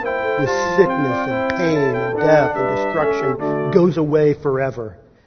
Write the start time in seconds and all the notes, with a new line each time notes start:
0.00 A#3 E4 C5 G5
0.21 A3
0.45 G3 F4 A5
0.64 F3
0.84 C4 G5
1.07 D5
1.28 E4 C5
1.62 A#4
1.69 C#4 A4 A5
1.93 G5
2.13 D4 F#5
2.54 G3 B4 E5
2.95 A3 C#4 A4
3.17 G4
3.37 D3 A3 F#4 D5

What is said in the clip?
this sickness and pain and death and destruction goes away forever.